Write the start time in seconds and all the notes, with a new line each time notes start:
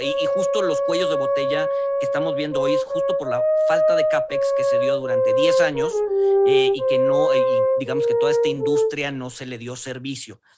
0.00 C#5
2.51 C5
2.87 C#5
3.23 D#5
4.29 C#5
5.00 C5
5.74 A#4
5.91 G#4
6.07 G4
6.78 C5
7.85 A#4
8.59 A4